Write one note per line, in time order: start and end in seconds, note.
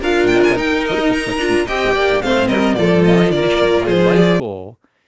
0.00 0.55 D4
0.00 0.56 F4
0.00 1.65 A#4
0.00 0.26 F5
0.26 0.40 G5
0.43 0.57 G#5
0.56 1.37 D#4
0.56 1.39 D#4
0.56 0.85 G5
0.86 1.12 D#5
1.12 1.67 A#5
1.37 1.65 D4
1.37 1.67 F4
1.65 1.94 C4
1.65 2.22 G4
1.65 1.93 D#5
1.65 2.21 G5
1.94 2.22 A#3
1.94 2.22 D5
2.21 2.48 A3
2.21 2.77 C4
2.21 2.47 C5
2.21 2.47 F5
2.47 2.75 G3
2.47 2.75 A#4
2.47 2.75 D#5
2.75 3.32 F3
2.75 4.40 F4
2.75 3.34 A4
2.75 3.02 D5
3.04 3.31 D#5
3.31 3.87 A#3
3.31 3.85 A#4
3.31 3.86 D5
3.85 4.40 F3
3.85 4.40 G#4
3.85 4.15 C5
4.15 4.40 D5